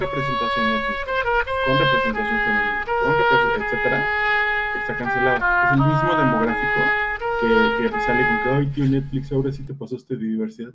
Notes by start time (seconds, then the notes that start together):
0.00 C#5
1.06 C5
1.24 A#4
1.46 C5
2.13 G#4
2.87 A#4
3.58 G#4
5.03 G4
5.40 F4
5.78 D#4
6.47 G#4
7.20 A#4
7.91 G#4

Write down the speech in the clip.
representación étnica, con representación femenina, con represen- etcétera, está cancelada. Es el mismo demográfico que, que sale con que, ay, tío Netflix, ahora sí te pasaste de diversidad.